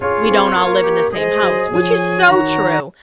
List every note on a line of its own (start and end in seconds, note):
0.00 0.26 C#4
0.00 0.82 F4
0.00 0.54 G#4
0.00 1.12 C#5
0.30 0.56 C4
0.56 1.13 A#3
0.56 1.13 A#4
0.82 1.10 G4
1.11 1.40 G#3
1.11 2.24 G#4
1.11 1.70 C5
1.11 1.69 D#5
1.40 1.69 F#3
1.71 2.27 F3
1.71 2.80 C#5
1.71 2.27 G#5
2.27 2.80 D#3
2.27 2.80 F#4
2.27 2.80 A#5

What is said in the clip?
we don't all live in the same house, which is so true.